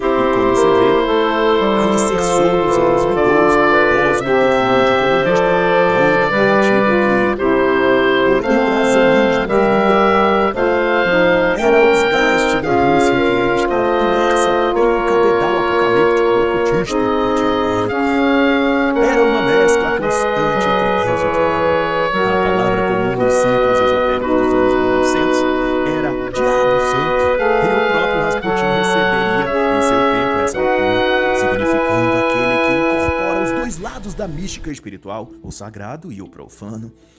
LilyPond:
<<
  \new Staff \with { instrumentName = "oboe" } { \time 4/4 \tempo 4 = 57 c''2. d''4 | e''4 d''2 c''4 | f''4 e''4 f''4 g''4 | f''4 dis''4 cis''2 |
dis''4 f''4 fis''4 dis''4 | cis''2 dis''4 b'4~ | b'4 dis''4 f''4 fis''4 | e''4 fis''4 gis''2 | }
  \new Staff \with { instrumentName = "clarinet" } { \time 4/4 g'4 a'2~ a'8 b'8 | c''2 b'4 g'4 | c''4 ais'4 c''4 ais'4 | gis'8 ais'8 c''4 ais'2 |
gis'2 ais'4 b'4~ | b'4 ais'4 b'4 fis'4~ | fis'4 b'2 cis''4~ | cis''4 b'2. | }
  \new Staff \with { instrumentName = "saxophone" } { \time 4/4 e'2 f'2 | g'4 a'4 g'8 f'8 e'4 | c'4 g'4 f'8 dis'8 cis'8 dis'8 | f'1 |
dis'4 cis'2 gis'4~ | gis'4 fis'2 dis'4~ | dis'4 fis'4 gis'4 a'4 | gis'4 fis'4 e'2 | }
  \new Staff \with { instrumentName = "bassoon" } { \time 4/4 c'8 ais8 a8 g8 f8 e8 d4 | c4 f4 g4 c4 | a4 g4 a8 f8 ais8 c'8 | cis'4 a4 ais2 |
c'4 cis'4 ais4 gis8 fis8 | e4 fis4 b,2~ | b,4 b4 a8 gis8 fis4 | cis'4 dis'4 e'2 | }
>>